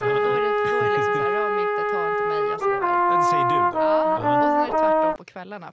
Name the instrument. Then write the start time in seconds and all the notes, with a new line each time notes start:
trombone
0.01 G#4
2.60 G4
2.81 F4
3.73 D#4
4.21 D4
4.72 D#4